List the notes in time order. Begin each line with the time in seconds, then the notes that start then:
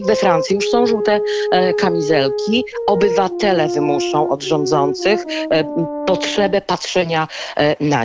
0.00 C5
0.47 G#4
2.72 A#4
3.26 F4
4.42 F#4
4.98 F4
5.23 D#4
5.49 D4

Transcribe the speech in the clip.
We Francji już są żółte kamizelki. Obywatele wymuszą od rządzących potrzebę patrzenia na